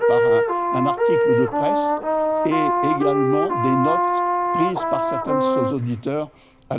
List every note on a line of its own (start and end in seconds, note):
0.00 0.48 A#4
0.48 0.97 F4
0.97 1.47 A#4
1.51 2.01 D4
2.02 2.50 D#4
2.50 3.00 F4
3.00 3.49 G4
3.49 4.74 F4
4.78 5.25 E4
5.25 5.75 C4